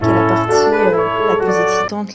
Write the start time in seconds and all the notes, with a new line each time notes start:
0.00 A2 C#4 E4 A4
0.47 A3 D4 F#4
0.70 G#4 B4
0.92 E4 A4 C#5
1.18 G#3
1.39 F#3 F#4
1.46 D5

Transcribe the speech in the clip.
qui est la partie la plus excitante,